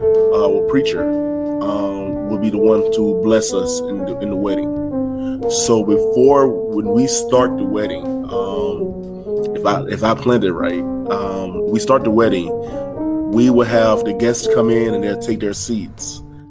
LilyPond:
\new Staff \with { instrumentName = "tuba" } { \time 4/4 \tempo 4 = 125 a2 d'2~ | d'4~ d'16 a2 b8.~ | b16 cis'4 d'4 c'4 ais8.~ | ais16 a2 ais4 c'8.~ |
c'16 cis'8 c'8 ais8 gis8 fis4 gis8.~ | gis16 cis4.~ cis16 c'4 ais4 | gis4 cis'8 c'8 ais8 cis'8 dis'4 | cis'8 b8 ais4 a4 ais4 | }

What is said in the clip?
uh, or preacher um, will be the one to bless us in the, in the wedding. So before when we start the wedding, um, if I if I planned it right, um, we start the wedding. We will have the guests come in and they'll take their seats.